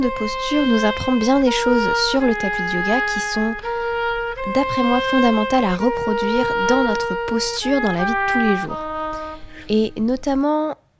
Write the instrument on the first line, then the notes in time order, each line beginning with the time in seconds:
oboe
0.00 C5
1.46 A#4
2.19 G#4
3.63 A#4
4.36 C5
5.79 A#4
7.61 G#4
7.97 G4
8.67 D#4